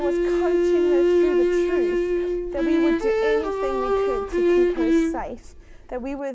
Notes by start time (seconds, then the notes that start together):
0.00 F4
2.57 E4
3.00 A4
3.43 G4
4.32 F4
4.76 E4